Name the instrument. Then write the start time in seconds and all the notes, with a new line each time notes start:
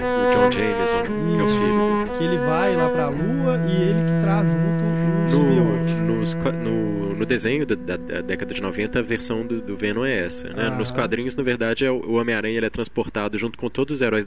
cello
0.00 B3
0.51 A#3
1.07 G#3
2.06 B3
3.17 E3
7.35 B3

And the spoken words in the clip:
O John Jameson, que é o filho do. que ele vai lá pra Lua e ele que traz junto o No, simbionte. nos no, no desenho da, da- da década de 90, a versão do, do Venom é essa. Né? Aham. Nos quadrinhos, na verdade, é o, Homem-Aranha ele é transportado junto com todos os heróis